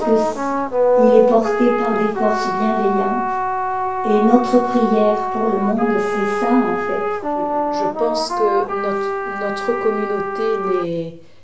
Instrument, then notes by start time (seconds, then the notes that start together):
trombone
0.00 D#4
0.35 C#4
0.70 B3
1.43 G#4
2.15 F#4
5.78 G#4
7.22 D4
7.94 D#4
8.29 F4
8.68 G4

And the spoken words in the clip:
que il est porté par des forces bienveillantes. Et notre prière pour le monde, c'est ça en fait. Je pense que notre, notre communauté n'est